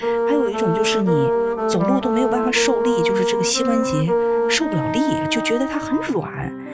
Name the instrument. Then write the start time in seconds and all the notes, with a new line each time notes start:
bassoon
0.00 A#3
0.52 A3
1.05 A#3
1.55 A3
1.78 G3
2.01 A3
2.53 A#3
3.53 C4
4.06 A#3
4.58 D#4